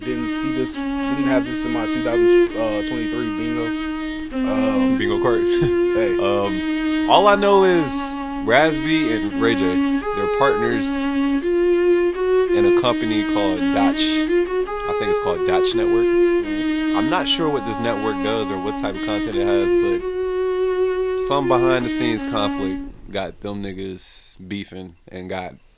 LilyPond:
\new Staff \with { instrumentName = "viola" } { \time 4/4 \tempo 4 = 84 dis'4 cis'4 dis'4 f'8 dis'8~ | dis'2 c'4 f'4~ | f'4 dis'4 cis'2 | dis'4 cis'4 gis'4 cis'4 |
f'4 fis'8 f'8 dis'4 cis'8 dis'8 | f'16 fis'16 gis'4 fis'8 f'4 dis'4 | cis'2~ cis'8 dis'8 f'4 | fis'2 f'8 dis'8 cis'4 | }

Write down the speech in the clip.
Didn't see this. Didn't have this in my 2023 bingo. Um, Bingo card. hey, um, all I know is Raz B and Ray J. They're partners in a company called Dotch. I think it's called Dotch Network. Mhm. I'm not sure what this network does or what type of content it has, but some behind the scenes conflict got them niggas beefing and got